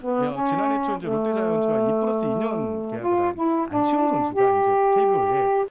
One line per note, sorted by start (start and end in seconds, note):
0.00 0.32 B3
0.32 0.99 C#4
1.00 2.99 A3
2.99 3.33 F4
3.34 3.67 E4
3.68 4.33 D4
4.33 5.66 G4